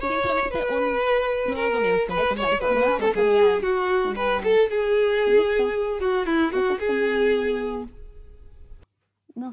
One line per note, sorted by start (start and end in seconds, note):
0.00 0.50 C#5
0.50 1.55 B4
1.55 2.07 A#4
2.10 2.36 B4
2.36 2.60 C#5
2.60 2.99 B4
3.00 3.13 A4
3.14 3.62 G#4
3.62 4.14 F#4
4.15 4.42 B4
4.43 4.70 A4
4.70 6.00 G#4
6.00 6.26 F#4
6.26 6.52 E4
6.52 6.78 F#4
6.79 7.84 G#4